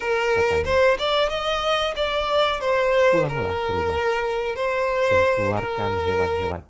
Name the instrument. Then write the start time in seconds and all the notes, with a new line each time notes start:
violin
0.00 A#4
0.65 C5
0.98 D5
1.29 D#5
1.96 D5
2.60 C5
3.28 A#4
4.55 C5
5.56 A#4